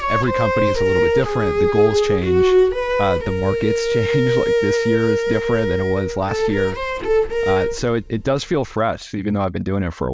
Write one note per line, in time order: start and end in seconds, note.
0.00 0.25 C#5
0.26 0.75 C5
0.75 1.23 A#4
1.23 2.22 G#4
2.23 2.71 F#4
2.71 3.20 B4
3.21 6.28 A#4
6.28 6.53 A4
6.53 6.76 A#4
6.76 7.00 C5
7.04 7.29 A4
7.29 7.79 A#4